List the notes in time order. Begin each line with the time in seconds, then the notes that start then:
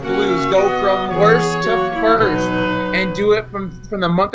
0.00 A#3 C#4 F#4 F#5
0.27 E5
0.55 B3 D#5
1.09 E3 G#4 C#5
1.64 F#3 A#3 F#4
1.94 E4
2.18 B2 F#3 D#4 B4